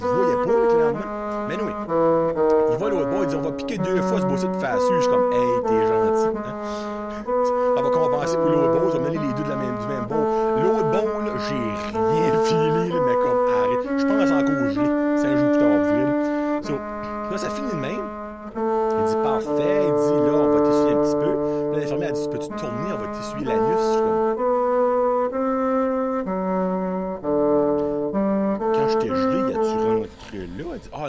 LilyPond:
\new Staff \with { instrumentName = "bassoon" } { \time 4/4 \tempo 4 = 64 b8 ais8 gis4 e8 dis8 cis4 | fis4 b4 a8. gis4 b16~ | b8. e4 gis4 a4 gis16~ | gis8. a4 b4 cis'4 d'16~ |
d'4.~ d'16 gis2 a16~ | a8. d2.~ d16 | gis4 a4 b4 c'4 | fis4 d4 g8 a8 c'8 a8 | }